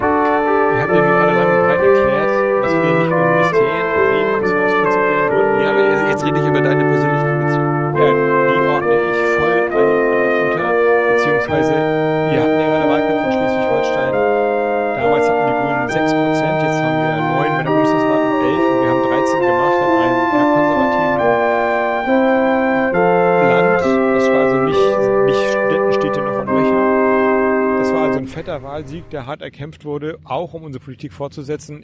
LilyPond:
<<
  \new Staff \with { instrumentName = "trumpet" } { \time 4/4 \tempo 4 = 68 d''2. e''8 d''8 | c''4 d''8 c''8 ais'4 a'4~ | a'4 c''4 d''4 dis''4 | d''4 g''2. |
f''2 g''2 | ais''2 a''2 | g''2 f''4 e''4 | d''2 c''2 | }
  \new Staff \with { instrumentName = "horn" } { \time 4/4 a'4 d''8 c''4 b'4. | a'2~ a'8 g'8 fis'4 | f'1~ | f'4 ais'2 c''4~ |
c''4 ais'2. | dis''8. cis''16 c''2 d''4~ | d''4 c''2. | b'2 g'2 | }
  \new Staff \with { instrumentName = "trombone" } { \time 4/4 fis'8 g'8 a'4 g'4. f'8 | e'4 d'2.~ | d'4 c'4 ais4 c'4 | ais4 dis'2.~ |
dis'4 d'4 dis'4. f'8 | g'2 f'2~ | f'4 e'4 a'4 g'4~ | g'2 dis'2 | }
  \new Staff \with { instrumentName = "tuba" } { \time 4/4 d'4 f4 g4 e4 | a8 g8 fis4 g4 d4~ | d4 a4 ais4 a4 | ais4 dis4 dis'8 d'8 c'8 ais8 |
gis4 ais4 dis2 | dis'4 e'4 f'8 e'8 d'8 c'8 | ais4 c'4 f4 c'4 | g2 c'2 | }
>>